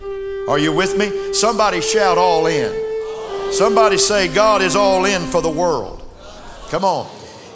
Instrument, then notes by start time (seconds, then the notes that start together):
viola
0.00 G4
1.67 A4
3.28 G4
4.14 C4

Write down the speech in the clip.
Are you with me? Somebody shout all in. Somebody say God is all in for the world. Come on.